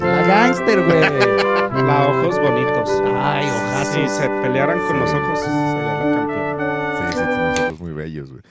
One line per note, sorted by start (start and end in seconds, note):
0.00 0.56 F3
0.00 0.56 A4
0.00 1.12 C5
0.00 0.55 F5
0.55 1.13 C4
0.55 1.42 G4
0.55 1.13 E5
1.13 1.71 G3
1.13 1.71 B4
1.13 1.70 D5
1.43 1.70 F4
1.70 2.27 C3
1.70 2.27 E4
1.70 2.29 G4
1.70 2.29 C5
2.27 2.85 F#3
2.27 7.70 D4
2.27 2.85 A4
2.27 2.86 D5
2.85 4.55 G3
2.85 4.54 G4
2.85 4.58 B4
4.54 5.40 F#3
4.54 7.12 A4
4.54 5.41 D5
5.41 6.01 D3
5.41 6.27 F#5
6.01 6.56 D4
6.27 6.56 E5
6.56 7.13 C#4
6.56 7.15 F#5
7.13 7.70 B3
7.13 7.70 B4
7.13 7.70 G5